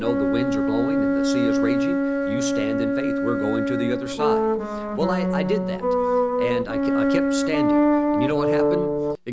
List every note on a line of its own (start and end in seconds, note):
0.00 4.16 C#4
4.16 4.57 A3
4.57 4.98 G#3
4.98 5.79 F#3
5.79 6.62 B3
6.67 7.50 C#4
7.50 8.31 D4
8.31 9.14 D3